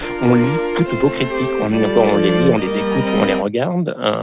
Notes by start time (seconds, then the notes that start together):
0.00 A#3 D4 F4 A#4
0.83 A3 C4 C5
1.28 G4
1.69 G3 F4 A4 D5
2.13 F3
2.55 G3 A#3 A#4 D#5
3.01 C4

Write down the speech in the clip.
On lit toutes vos critiques. On, on les lit, on les écoute ou on les regarde,